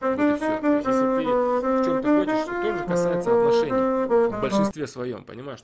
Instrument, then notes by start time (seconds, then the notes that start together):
bassoon
0.01 C4
0.17 D4
0.40 D#4
0.62 D4
0.83 C4
1.23 B3
1.61 C4
2.03 D4
2.26 D#4
2.46 F4
2.86 F3
3.24 A#3
3.68 C4
4.08 A#3
4.31 G#3
4.50 G3